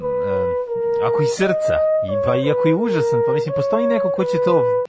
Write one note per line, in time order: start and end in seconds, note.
0.00 0.67 B4
0.67 1.36 A#4
1.38 2.08 D#5
2.08 2.42 C#5
2.42 2.77 B4
2.77 3.47 A#4
3.47 4.16 C#5
4.16 4.86 B4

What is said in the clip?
e, ako i srca, i, pa i ako i užasan, pa mislim, postoji neko ko će to